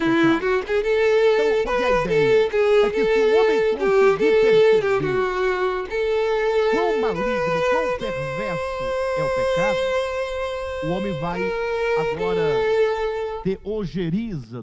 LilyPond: \new Staff \with { instrumentName = "violin" } { \time 4/4 \tempo 4 = 143 e'4 fis'8 gis'8 a'2 | b'4 a'4 gis'4 a'4~ | a'4 g'4 a'4. g'8 | fis'2 a'2~ |
a'4 b'2 c''4~ | c''1~ | c''2. ais'4~ | ais'4 a'2. | }